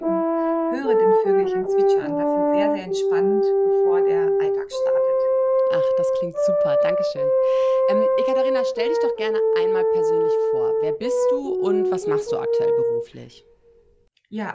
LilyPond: \new Staff \with { instrumentName = "horn" } { \time 4/4 \tempo 4 = 147 e'2 a'4 g'8 fis'8 | g'4 d'2 g'4~ | g'2.~ g'8 c''8~ | c''2.~ c''8 d''8~ |
d''4. c''2~ c''8~ | c''4. ais'4 a'4.~ | a'2. b'4 | fis'4. gis'8 ais'2 | }